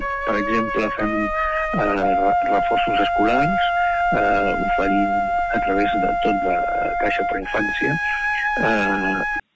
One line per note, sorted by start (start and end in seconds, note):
0.00 0.97 C#5
0.97 1.96 D#5
1.99 7.42 F5
7.42 9.40 G#5